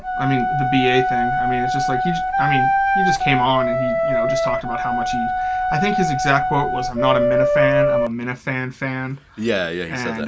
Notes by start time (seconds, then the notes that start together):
0.00 F#5
2.31 G5
3.18 F#5
3.46 E5
4.62 F#5
6.95 D5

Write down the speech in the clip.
I mean the BA thing. I mean, it's just like he. I mean, he just came on and he you know just talked about how much he. I think his exact quote was, "I'm not a Minifan. I'm a Minifan fan." Yeah, yeah, he said that.